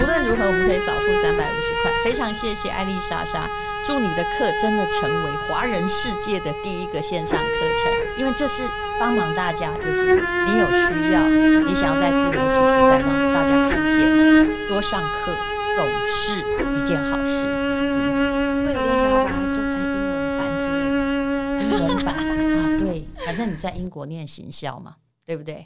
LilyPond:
\new Staff \with { instrumentName = "cello" } { \time 4/4 \tempo 4 = 84 f'8 fis'8 gis'4 ais'4 gis'4~ | gis'1~ | gis'2~ gis'16 ais'4 gis'8.~ | gis'4.~ gis'16 fis'8 f'4 dis'8.~ |
dis'16 cis'4 c'4 cis'4 dis'8.~ | dis'16 gis'2. cis'8.~ | cis'2~ cis'16 c'8. cis'4~ | cis'2. dis'4 | }